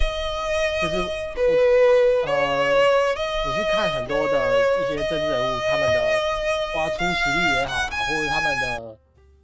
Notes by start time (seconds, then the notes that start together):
0.00 D#5
1.36 B4
2.26 C#5
3.15 D#5
4.09 C#5
4.97 D#5
6.98 F5
7.68 F#5
7.91 G#5